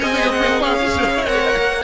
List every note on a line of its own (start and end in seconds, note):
0.00 0.61 C4
0.00 1.23 G#4
0.00 0.61 D#5
0.00 0.31 G#5
0.31 0.62 F#5
0.61 1.23 C#4
0.61 1.82 C#5
0.61 1.25 F5
1.24 1.55 C4
1.24 1.82 A#4
1.24 1.82 F#5
1.56 1.82 A#3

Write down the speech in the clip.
this nigga you free sponsorship. Nigga,